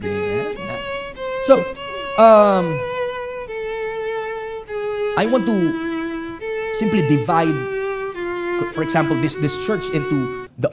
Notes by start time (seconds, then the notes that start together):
0.02 G#4
0.55 C#5
1.16 C5
1.75 C#5
2.33 B4
3.47 A4
4.67 G#4
5.23 E4
6.39 A4
7.28 G4
8.14 F4
8.74 E4
9.33 F#4